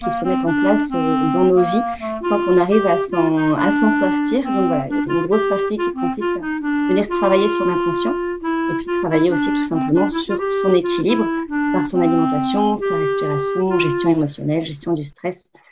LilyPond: \new Staff \with { instrumentName = "clarinet" } { \time 4/4 \tempo 4 = 136 ais8 c'8 d'4 c'4. ais8~ | ais8 a8 f'4 g'4 f'8 dis'8 | d'2 c'4 d'8 f'8 | g'4 f'8 c'8 f'8 dis'8 d'4 |
f'2. e'4 | f'8 e'8 d'4 c'8 d'8 e'16 f'16 g'8~ | g'8 f'8 e'4 d'4 c'4~ | c'4 g'2 f'4 | }